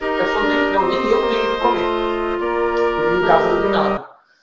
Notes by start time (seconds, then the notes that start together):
0.00 D#4 G4 A#4 D#5
0.41 D4
0.78 C4 C5
1.20 A#3
1.58 A3 F4
2.39 A#3 A#4 D5
3.20 A3 G4 D#5
3.61 G3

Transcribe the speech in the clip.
ela falou, nem, não, nem eu tenho que comer porque em casa não tem nada.